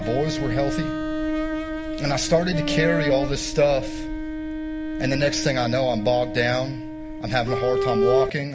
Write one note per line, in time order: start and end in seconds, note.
0.00 2.50 D#4
2.50 3.31 D4
3.31 7.46 D#4
7.46 8.30 G4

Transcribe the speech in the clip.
boys were healthy. And I started to carry all this stuff. And the next thing I know, I'm bogged down. I'm having a hard time walking.